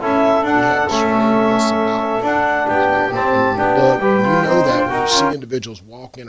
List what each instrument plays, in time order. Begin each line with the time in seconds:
0.00 double bass C#4, trombone E4, saxophone A4, clarinet E5
0.42 double bass D4, trombone D4, clarinet F#5
0.89 double bass A3, trombone C#4, clarinet E5
2.21 double bass D4, trombone D4, clarinet F#5
2.67 double bass B3, saxophone G4, clarinet G5
3.12 double bass C4, trombone C4, clarinet A5
3.56 double bass B3, trombone D4, clarinet G5
3.98 double bass G3, trombone G4, saxophone B4
4.23 trombone F4
4.44 double bass C4, trombone D#4, saxophone C5
4.66 double bass D4, trombone F4
4.89 double bass D#4, trombone F#4, saxophone A#4
5.11 double bass C#4, trombone F4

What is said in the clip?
are, are we have a sereneness about me Exactly. And, and, and the look, and you know that when you see individuals walk in